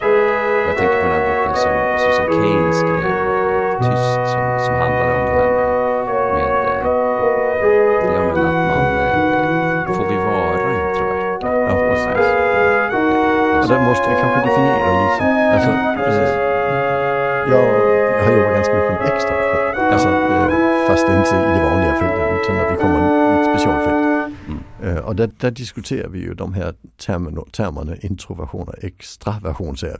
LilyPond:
<<
  \new Staff \with { instrumentName = "trumpet" } { \time 4/4 \tempo 4 = 79 e''2 dis''4 cis''4~ | cis''4 dis''2. | cis''4 dis''2 fis''4~ | fis''4 cis''2 dis''4 |
f''4 fis''4 gis''4 ais''4 | gis''8 fis''8 f''2 dis''4~ | dis''4 e''4 fis''4 gis''4~ | gis''4 e''4 fis''2 | }
  \new Staff \with { instrumentName = "horn" } { \time 4/4 b'4 cis''4. b'4. | ais'4 b'2. | cis''4 b'2.~ | b'4 ais'2 b'4~ |
b'4 ais'4 cis''2 | dis''4 cis''2 c''4~ | c''4 cis''4 b'2~ | b'4 a'2. | }
  \new Staff \with { instrumentName = "trombone" } { \time 4/4 gis'4 fis'2 gis'4 | fis'1~ | fis'2 gis'4 fis'4~ | fis'1 |
gis'4 fis'4 f'4 fis'8 f'8 | dis'4 gis'2.~ | gis'2 fis'4 e'4~ | e'2 d'2 | }
  \new Staff \with { instrumentName = "tuba" } { \time 4/4 gis4 ais4 b4 e4 | fis4 b,2 b4 | ais4 b8 ais8 gis8 fis8 e8 cis8 | dis8 e8 fis2 b4 |
ais8 gis8 dis'4 cis'8 b8 ais4 | c'4 cis'4 cis4 gis4~ | gis4 cis'4 dis'4 e'4~ | e'4 cis'4 d'2 | }
>>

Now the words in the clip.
och jag tänker på den här boken som Susan Kane skrev, eh, Tyst, som, som handlade om det här med, med eh, Ja men att man, eh, får vi vara introverta i vår precis. värld? Eh, och, och där måste vi kanske definiera lite. Alltså, ja, jag, jag, har jobbat ganska mycket med extraversion. Ja. Alltså, eh, fast inte i det vanliga fältet utan när vi kommer i ett specialfält. Mm. Eh, och där, där, diskuterar vi ju de här termerna, termerna introversion och extraversion säger